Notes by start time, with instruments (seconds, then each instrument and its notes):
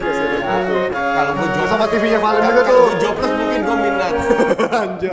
0.00 bassoon C#4, cello F4, saxophone G#4, clarinet C#5
0.44 bassoon F#3, cello F#4, saxophone A#4
0.68 saxophone C5, clarinet D#5
0.89 bassoon C#3, cello G#4, saxophone C#5, clarinet F5
1.34 bassoon F#3, cello A#4, clarinet F#5
1.81 bassoon G#3, cello G#4, clarinet D#5
2.24 bassoon A3, cello F4, saxophone C5, clarinet F5
2.70 bassoon A#3, saxophone A#4, clarinet C#5
3.17 bassoon C4, cello D#4, saxophone G#4, clarinet D#5
3.61 bassoon C#4, cello C#4, clarinet F5
4.07 bassoon A#3, saxophone A#4, clarinet G5